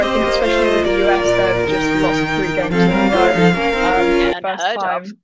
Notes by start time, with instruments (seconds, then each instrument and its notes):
0.00 cello C4, viola G4, violin C5 D#5
0.23 cello A#3
0.43 cello A3, viola F4, violin F5
0.63 violin D#5
0.84 cello A#3, violin A#4 D5
1.24 cello A#2
1.64 cello D#3, viola D#4, violin G5
2.61 viola D4
2.69 cello F3, viola C4, violin A4 F5
2.89 cello G3, violin A#4
3.11 cello A3, viola F4, violin C5
3.31 cello F3, viola D#4, violin A4
3.53 cello A#3, viola C#4, violin A#4
3.73 cello C4, viola D#4
3.95 cello C#4, viola F4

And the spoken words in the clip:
I think especially with the US, they've just lost three games in a row um, yeah, for the first time of.